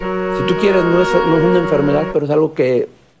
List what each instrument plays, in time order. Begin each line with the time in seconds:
0.00 bassoon F#3, clarinet F#4, oboe A#4, flute C#5
0.55 bassoon G#3
1.07 bassoon A#3
1.61 bassoon F#3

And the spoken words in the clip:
si tú quieres, no es, no es una enfermedad, pero es algo que